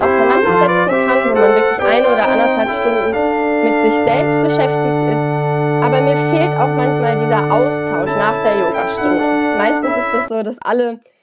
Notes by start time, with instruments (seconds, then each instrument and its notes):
0.00 tuba C4, trombone E4, horn G4, trumpet C5
0.43 tuba F3, trombone F4, horn A4
0.65 horn B4, trumpet D5
0.88 tuba C4, trombone G4, horn C5, trumpet E5
1.34 tuba A3, trombone A4, trumpet F#5
1.79 tuba B3, trombone G4, horn D5, trumpet G5
2.03 trombone F4
2.20 tuba C4, trombone D#4, horn C5
2.67 tuba C#4, trombone E4, horn A4
3.12 trombone D4, tuba D4, trumpet F5
4.06 tuba D3
4.48 trumpet F#5
7.47 tuba D4
8.05 tuba C#4, trombone E4, trumpet A5
8.73 trumpet G5
8.96 tuba D4, trumpet F#5
9.18 trombone D4
9.82 tuba C#4, trombone E4, trumpet E5